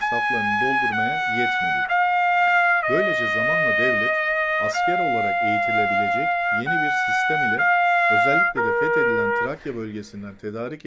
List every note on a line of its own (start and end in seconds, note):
0.00 0.92 G#5
0.92 1.87 F#5
1.89 2.82 F5
2.82 4.73 D#5
4.74 6.64 F5
6.65 7.58 F#5
7.58 8.53 F5
8.56 9.51 A#4